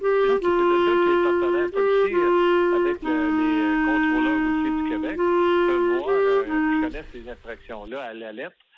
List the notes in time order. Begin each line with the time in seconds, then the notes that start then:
0.00 G4
0.40 F4
1.71 G4
2.10 F4
3.02 D#4
5.15 F4
6.04 G4
6.45 D#4